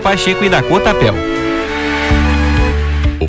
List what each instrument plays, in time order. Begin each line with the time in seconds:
0.00 cello A#3, viola F#4, violin C#5 F#5
0.56 cello B3, violin B4 D5
1.10 cello C#4, viola E4, violin A4 E5
1.65 viola D4, cello D4, violin F#5
2.23 cello B3, violin B4 G#5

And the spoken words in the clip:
Pacheco e da Cotapel. O